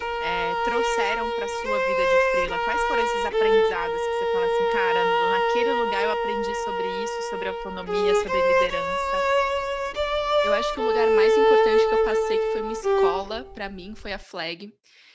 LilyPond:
\new Staff \with { instrumentName = "violin" } { \time 4/4 \tempo 4 = 145 ais'1 | c''2 ais'2 | a'4 ais'2.~ | ais'1~ |
ais'2. gis'4 | c''4 cis''2. | d''2 a'2~ | a'2. g'4 | }